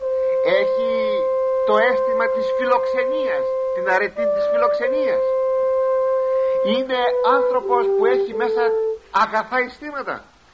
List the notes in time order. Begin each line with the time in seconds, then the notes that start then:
0.00 C5
4.15 D5
4.82 C5
6.91 B4
7.61 G4
8.31 A4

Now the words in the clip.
έχει το αίσθημα της φιλοξενίας την αρετή της φιλοξενίας. Είναι άνθρωπος που έχει μέσα αγαθά αισθήματα.